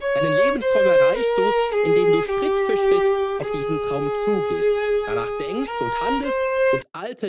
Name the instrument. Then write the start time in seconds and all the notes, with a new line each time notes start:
violin
0.00 C#5
0.61 C5
1.15 A#4
1.71 G#4
2.28 G4
3.42 G#4
5.66 A#4
6.24 C5